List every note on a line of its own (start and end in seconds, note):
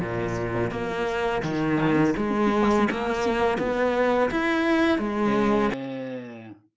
0.00 0.70 A#2
0.70 1.42 A#3
1.42 2.14 D#3
2.17 2.88 G#3
2.90 3.58 A#3
3.58 4.29 B3
4.31 4.98 E4
4.98 5.69 G#3